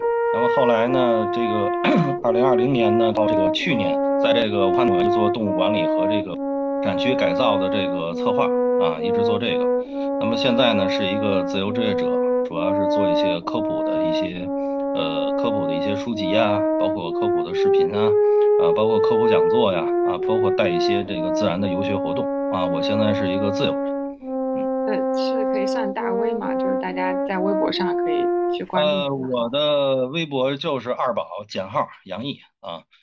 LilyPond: \new Staff \with { instrumentName = "horn" } { \time 4/4 \tempo 4 = 67 ais'4 f'4. fis'8 f'8 dis'8 | cis'4 f'4 dis'4 cis'4~ | cis'4 b4 ais8 b8 cis'4~ | cis'4 b4 d'4 dis'4 |
cis'2 dis'4 f'8 g'8 | gis'4 a'4 f'8 fis'8 f'8 dis'8 | cis'2. c'4~ | c'4 ais8 c'8 cis'8 dis'8 f'4 | }